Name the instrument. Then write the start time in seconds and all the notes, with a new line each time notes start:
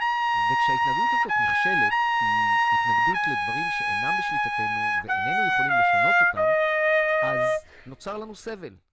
trumpet
0.00 A#5
1.28 G#5
1.90 A#5
3.13 G#5
5.07 F#5
5.69 F5
6.36 D#5